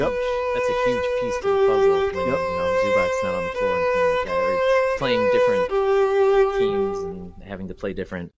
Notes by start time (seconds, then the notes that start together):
0.00 B4
1.41 G4
2.13 C5
3.54 B4
4.27 C5
5.02 B4
5.69 G4